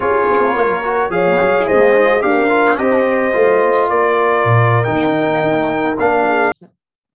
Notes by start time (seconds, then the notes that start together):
0.00 C#4 F4 G#4 C#5
0.30 C4
0.56 A#3 A#4
0.84 F#4
1.09 F3 G#4 C#5 F5
1.39 F#3
1.67 G#3 C5 D#5
2.20 D4 G4 A#4 F5
2.49 F4
2.77 C4 G4 C5 D#5
3.32 A3 F4
3.89 A#3 A#4 D5
4.44 A#2
4.84 D#3 D#4 G5
5.42 D#4
5.98 A#3 D4 F5
6.26 G#4